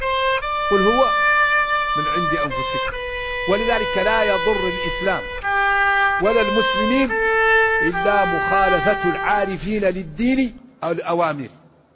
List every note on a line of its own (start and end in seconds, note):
0.00 0.41 C5
0.41 2.49 D5
2.49 2.91 C5
2.91 5.41 B4
5.42 6.23 G4
6.23 7.06 C5
7.08 7.91 A4
7.92 9.58 G4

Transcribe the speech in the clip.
قل هو من عند أنفسكم. ولذلك لا يضر الإسلام ولا المسلمين إلا مخالفة العارفين للدين أو الأوامر